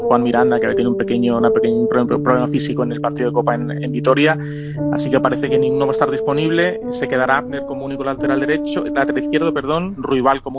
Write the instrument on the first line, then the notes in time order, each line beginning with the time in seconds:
tuba
0.00 A#3
0.35 A3
0.68 G3
1.37 A3
2.03 D3
4.77 D4
5.46 A3
6.82 B3
7.49 C#4
8.18 D4